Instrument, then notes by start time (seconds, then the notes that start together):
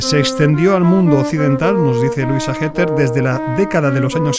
bassoon
0.00 C4
0.52 F4
0.80 E4
1.04 D4
1.36 C4
1.60 A#3
2.19 D#4
2.72 D#3
3.31 D#4
3.82 C#4
4.09 B3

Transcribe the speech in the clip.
se extendió al mundo occidental, nos dice Luisa Hetter, desde la década de los años